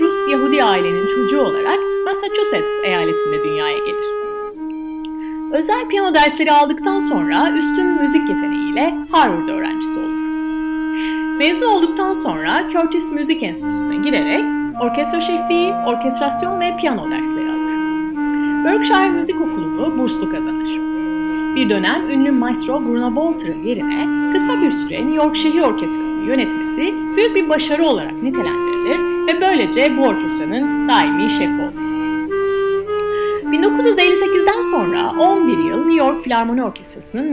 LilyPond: \new Staff \with { instrumentName = "clarinet" } { \time 4/4 \tempo 4 = 53 g'2 gis'2 | dis'2 d'2 | dis'1 | d'4 ais2 dis'4 |
d'4 dis'2.~ | dis'4 d'4 dis'2~ | dis'4 f'4 dis'4 d'4 | dis'8 g'8 gis'8 d'8 g'8 f'8 e'4 | }